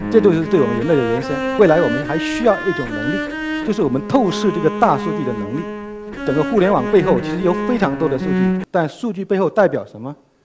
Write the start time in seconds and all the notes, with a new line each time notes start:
0.00 G#2
0.44 G#3
0.82 A#3
1.21 C4
1.65 D4
2.05 D#4
2.47 F4
2.89 D4
3.30 D#4
3.66 G#3
6.16 C#4
6.58 A#3
6.76 G#3
6.98 F#3
7.19 D#3
7.39 G#3
7.81 C#3
8.19 F#3